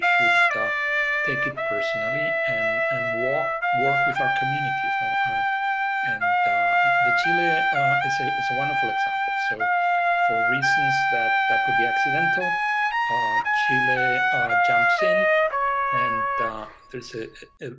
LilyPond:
\new Staff \with { instrumentName = "trumpet" } { \time 4/4 \tempo 4 = 116 f''4 d''2 e''4~ | e''2. f''4 | g''1 | f''2 g''4 f''8 g''8~ |
g''2~ g''8 f''4.~ | f''8 g''2.~ g''8 | gis''4 ais''4 gis''4 fis''4 | f''4 dis''4 cis''2 | }